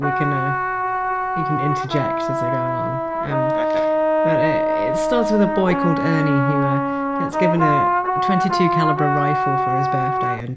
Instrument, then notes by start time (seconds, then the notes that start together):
trombone
0.02 F#4
1.89 E4
3.30 D#4
5.69 C#4
7.32 D#4
7.58 F4
8.04 F#4
8.50 F4
8.97 F#4